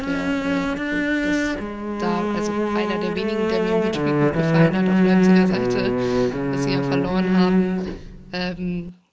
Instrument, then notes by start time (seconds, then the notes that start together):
cello
0.00 C#4
0.77 D4
1.59 G#3
3.16 A3
3.94 D3
4.34 E3
4.72 F#3
5.52 B2
6.32 C#3
7.07 F#3